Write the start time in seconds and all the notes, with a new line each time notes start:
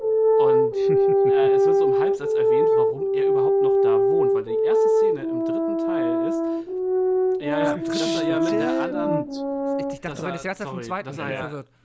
0.00 A4
0.71 G4
2.21 A4
2.97 G4
4.46 A4
5.18 E4
6.67 F#4
7.40 D4
7.77 E4
8.90 D4
9.25 C#4